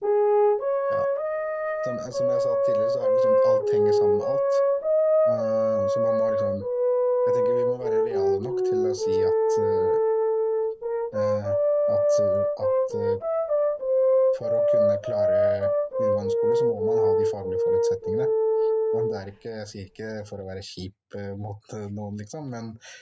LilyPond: \new Staff \with { instrumentName = "horn" } { \time 4/4 \tempo 4 = 100 gis'4 cis''4 dis''4. cis''8~ | cis''4 c''4 gis'4 cis''4 | dis''4 cis''2 b'4~ | b'4 a'8 g'8 fis'4 a'4~ |
a'2 ais'8 c''8 d''4~ | d''4 c''8 ais'8 e''8 d''8 c''4 | d''4 dis''4 d''8 c''8 ais'4 | a'4 ais'4 a'2 | }